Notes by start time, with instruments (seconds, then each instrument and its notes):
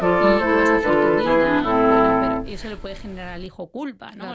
0.00 bassoon F3, clarinet F4, oboe A4, flute D5
0.21 bassoon G3
0.39 bassoon A3, clarinet E4, flute C5
0.82 bassoon D3, clarinet F4, flute B4
1.22 bassoon E3, clarinet E4, oboe G#4
1.44 clarinet D4
1.62 bassoon A2, clarinet C4, oboe E4, flute A4